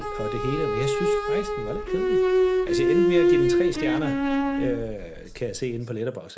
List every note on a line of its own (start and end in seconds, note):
0.00 1.86 G#4
1.87 2.66 F#4
2.67 3.73 F4
3.75 4.01 D#4
4.01 4.81 C#4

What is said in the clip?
og det hele, men jeg synes faktisk, den var lidt kedelig. Altså jeg endte med at give den tre stjerner, øh, kan jeg se inde på Letterboxd.